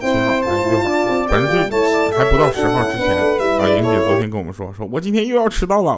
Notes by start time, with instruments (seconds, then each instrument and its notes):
0.00 tuba C4, horn E4, saxophone C5, violin G5
0.42 horn F4, tuba F4, violin A5
0.62 tuba E4
0.84 tuba D4, saxophone D5
1.08 tuba C4
1.28 tuba A#3, horn G4, violin G5
1.47 tuba G3, horn F4
1.69 tuba A3, horn E4, saxophone C#5, violin A5
1.91 saxophone D5
2.11 horn A4, saxophone C#5, violin E5
2.33 horn G4, saxophone B4
2.53 tuba D4, horn F#4, saxophone A4, violin F#5
2.75 tuba C#4, horn E4
2.96 tuba B3, horn D4, saxophone B4
3.19 tuba A3
3.38 tuba G3, horn E4, violin E5
3.58 tuba G#3, violin D5
3.81 tuba A3, saxophone A4, violin C#5
4.05 tuba A#3, saxophone G4